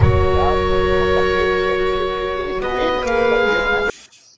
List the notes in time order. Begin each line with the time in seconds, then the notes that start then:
0.00 F#3 F#4 A#4 C#5
2.60 B3 B4 D#5
3.03 A#3 G#4 F5
3.45 G#3